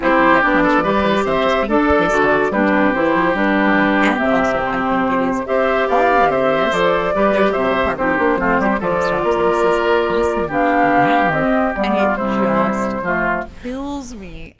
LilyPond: <<
  \new Staff \with { instrumentName = "flute" } { \time 4/4 \tempo 4 = 143 c''4 d''2 e''4 | d''2 b'4 c''4 | b'2 e''4 c''4~ | c''4 e''4 f''4 e''4 |
d''2 e''4 c''4~ | c''4 d''2.~ | d''4 f''2 dis''4 | d''4 c''2. | }
  \new Staff \with { instrumentName = "oboe" } { \time 4/4 g'4. a'8 b'4 c''4 | a'2 g'2~ | g'1~ | g'4 c''4 d''4 c''4~ |
c''4 b'4 c''4 g'4 | f'8 g'8 a'4 ais'2~ | ais'4 g'2.~ | g'8 f'8 e'2 f'4 | }
  \new Staff \with { instrumentName = "clarinet" } { \time 4/4 e'4 d'4 g'2 | a'4 fis'4 d'4 e'4 | d'2 c'2~ | c'4 g'2. |
a'4 g'2 dis'8 d'8 | c'4 f'2.~ | f'4 d'2 c'4 | b4 g2 a4 | }
  \new Staff \with { instrumentName = "bassoon" } { \time 4/4 c'4 b4 g4 c'4 | d'4 d4 g4 e8 f8 | g2 c2~ | c4 c'4 b4 c'4 |
f4 g4 c4 c'8 ais8 | a8 g8 f4 ais2~ | ais4 b2 c'4 | g4 c2 f4 | }
>>